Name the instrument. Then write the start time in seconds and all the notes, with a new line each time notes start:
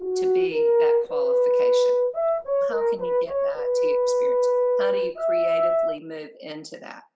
horn
0.00 F#4
0.51 A#4
1.09 B4
2.14 E5
2.44 C#5
2.70 A#4
2.99 B4
3.27 C#5
3.56 B4
5.15 E5